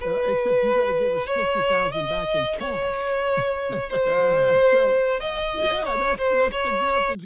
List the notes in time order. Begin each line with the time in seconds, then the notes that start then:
0.00 B4
1.26 C#5
1.91 D#5
2.59 C#5
3.89 C5
5.20 D#5
5.84 C#5
6.17 C5
6.52 C#5